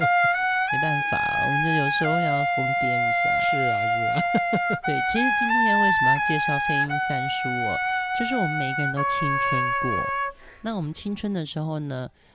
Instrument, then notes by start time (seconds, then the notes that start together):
trumpet
0.00 F5
0.34 F#5
0.67 G#5
2.04 F5
4.83 F#5
5.15 G#5
5.49 A5
6.16 G#5
6.89 F#5
8.96 C#5